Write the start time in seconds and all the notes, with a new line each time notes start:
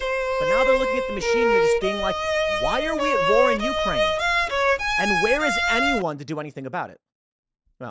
0.00 C5
1.21 A#4
1.81 D#5
2.98 C#5
3.59 D#5
4.19 F5
4.49 C#5
4.78 G#5
5.40 F5